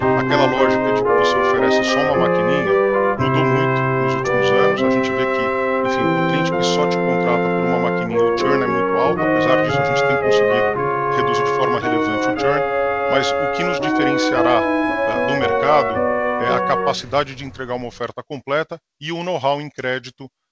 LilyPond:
<<
  \new Staff \with { instrumentName = "trumpet" } { \time 4/4 \tempo 4 = 113 c''2 d''4 dis''4 | d''2 c''2 | d''4 e''2 g''4~ | g''16 f''2. cis''8.~ |
cis''4~ cis''16 dis''4 f''4 dis''8.~ | dis''16 cis''2 fis''4 f''8.~ | f''2 fis''4 gis''4~ | gis''4 fis''8 e''8 d''4 cis''4 | }
  \new Staff \with { instrumentName = "horn" } { \time 4/4 g'8 f'8 g'8 gis'4 g'4 c''8~ | c''4 b'4 g'2~ | g'1~ | g'16 a'2. f'8.~ |
f'16 ais'4 c''4 cis''4 c''8.~ | c''16 gis'2 ais'8 c''8 cis''8.~ | cis''2~ cis''16 b'4.~ b'16 | cis''2~ cis''8 b'4 ais'8 | }
  \new Staff \with { instrumentName = "trombone" } { \time 4/4 dis'8 d'8 dis'4 f'4 dis'8 g'8 | gis'4 g'8 f'8 e'2 | b4 c'2.~ | c'2.~ c'16 ais8 c'16~ |
c'16 cis'4 fis'4 gis'4. fis'16~ | fis'16 f'2 fis'4 gis'8.~ | gis'2 fis'4 e'4~ | e'4 fis'2. | }
  \new Staff \with { instrumentName = "tuba" } { \time 4/4 c4 c'4 b4 c'4 | f4 g4 c2 | g4 c'2~ c'16 e8.~ | e16 f2. ais8 gis16~ |
gis16 fis8. f16 dis4 cis4 gis8.~ | gis16 cis2 dis'4 cis'8.~ | cis'2 dis'4 e'8 dis'8 | cis'8 b8 ais4 b4 fis4 | }
>>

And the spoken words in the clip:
Aquela lógica de que você oferece só uma maquininha mudou muito nos últimos anos. A gente vê que, enfim, para o cliente que só te contrata por uma maquininha, o churn é muito alto. Apesar disso, a gente tem conseguido reduzir de forma relevante o churn. Mas o que nos diferenciará uh, do mercado é a capacidade de entregar uma oferta completa e o know-how em crédito